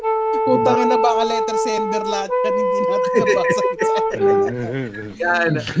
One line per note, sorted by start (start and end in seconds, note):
0.00 2.25 A4
2.28 3.75 B4
3.75 4.12 A4
4.15 4.52 G4